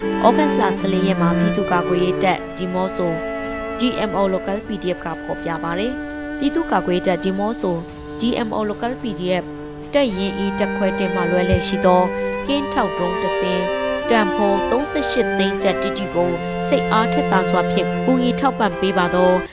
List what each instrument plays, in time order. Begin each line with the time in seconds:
0.00 cello G3, viola C#4, violin E4 A4
0.75 cello F3, viola D4, violin A4 D5
1.16 viola E4
1.54 cello D3, viola F#4
2.32 cello A3, viola C#4, violin E5
4.65 cello D4, viola D4, violin F#5
7.81 cello D3
10.10 cello G3, violin A#4 G5
11.70 violin B4
12.46 viola G4, violin D5 A#5
12.86 cello A3
13.25 cello A#3
13.64 cello C4
14.01 cello D4, viola F4, violin A5
14.44 cello C4
14.79 cello A#3, viola G4, violin G5
15.21 cello G3
15.59 cello C4, violin C5 E5
15.96 cello C3, violin F5
16.36 cello F3, viola A4
18.68 cello E4, viola G4, violin G5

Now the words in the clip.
ဩဂတ်စ်လ14ရက်မှာပြည်သူ့ကာကွယ်ရေးတပ်ဒီမော့ဆို DMO Local PDF ကဖော်ပြပါတယ်။ ပြည်သူ့ကာကွယ်တပ်ဒီမော့ဆို DMO Local PDF တက်ရင်ဤတက်ခွဲတင်မှလွဲလဲရှိသောကင်းထောက်ဒရုန်းတစင်း တန်ဖိုး38သိန်းကျပ်တီတီကို စိတ်အားထက်သန်စွာဖြင့်ကူညီထောက်ပံ့ပေးပါသော